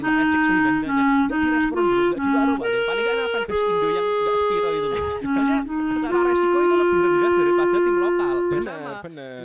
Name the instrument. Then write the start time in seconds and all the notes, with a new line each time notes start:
clarinet
0.00 D#4
0.85 C#4
1.28 D#4
1.72 F4
2.15 C#4
2.60 A#4
3.48 G#4
5.21 C#4
5.64 D#4
6.08 F4